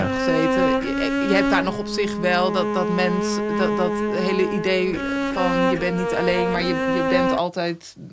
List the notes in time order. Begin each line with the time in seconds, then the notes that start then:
0.00 C4
0.83 C#4
1.65 G#3
4.95 C#4
5.34 C4
5.77 A#3
6.60 C4